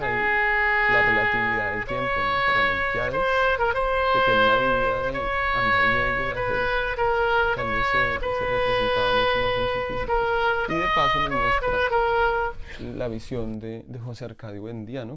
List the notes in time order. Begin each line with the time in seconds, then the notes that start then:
0.00 G#4
1.87 C#5
3.12 C5
3.58 A#4
3.73 C5
5.13 C#5
6.35 B4
6.97 A#4
7.57 C#5
8.21 B4
10.08 A#4
10.68 D#5
11.30 C#5
11.61 B4
11.90 A#4